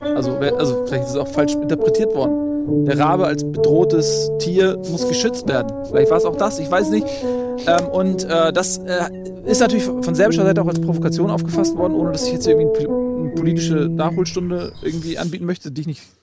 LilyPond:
\new Staff \with { instrumentName = "tuba" } { \time 4/4 \tempo 4 = 135 d'8 cis'8 b4 cis'4 d'4 | a4 d'4 d2 | a2~ a16 fis4 b8.~ | b16 cis'4 a4 cis'4 dis'8 cis'16~ |
cis'16 b4 cis'4 fis4.~ fis16~ | fis4~ fis16 b4.~ b16 e4~ | e2 e'8 dis'8 cis'8 b8 | a4 b4 e2 | }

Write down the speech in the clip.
Also, also vielleicht ist es auch falsch interpretiert worden. Der Rabe als bedrohtes Tier muss geschützt werden. Vielleicht war es auch das, ich weiß nicht. Ähm, und äh, das äh, ist natürlich von serbischer Seite auch als Provokation aufgefasst worden, ohne dass ich jetzt irgendwie eine politische Nachholstunde irgendwie anbieten möchte, die ich nicht